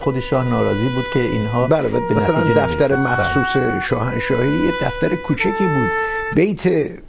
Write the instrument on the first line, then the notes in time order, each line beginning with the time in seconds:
oboe
0.00 B4
1.91 A#4
2.89 F#4
3.89 B4
5.39 A4